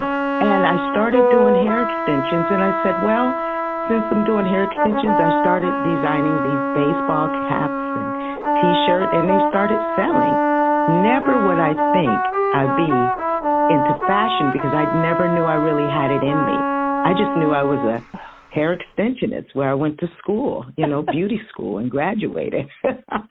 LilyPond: \new Staff \with { instrumentName = "trombone" } { \time 4/4 \tempo 4 = 107 cis'2 b4 e'4~ | e'1~ | e'8 d'16 cis'16 d'4 cis'2~ | cis'2. d'4 |
e'8 d'8 e'4 d'2 | cis'4 d'8 fis'8 g'8 cis'8 fis'8 e'8 | d'4 fis'4 e'2~ | e'4 cis'2. | }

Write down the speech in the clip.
And I started doing hair extensions and I said, well, since I'm doing hair extensions, I started designing these baseball caps and T-shirt, and they started selling. Never would I think I'd be into fashion because I never knew I really had it in me. I just knew I was a hair extensionist where I went to school, you know, beauty school and graduated.